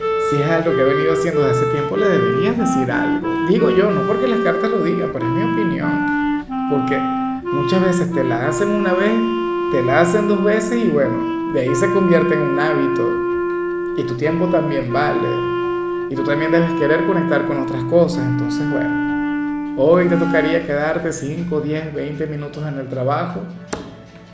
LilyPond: \new Staff \with { instrumentName = "clarinet" } { \time 4/4 \tempo 4 = 93 a'4 g'4 a'4 g'4 | c'8 d'8 e'8 fis'8 g'2 | e'4 d'4 c'4. f'8~ | f'8 e'8 f'2.~ |
f'4 e'4 f'2~ | f'2 e'4 f'4~ | f'4 e'2. | d'2. cis'4 | }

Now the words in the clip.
si es algo que ha venido haciendo desde hace tiempo, le deberías decir algo. Digo yo, no porque las cartas lo digan, pero es mi opinión. Porque Muchas veces te la hacen una vez, te la hacen dos veces y bueno, de ahí se convierte en un hábito. Y tu tiempo también vale. Y tú también debes querer conectar con otras cosas. Entonces, bueno, hoy te tocaría quedarte 5, 10, 20 minutos en el trabajo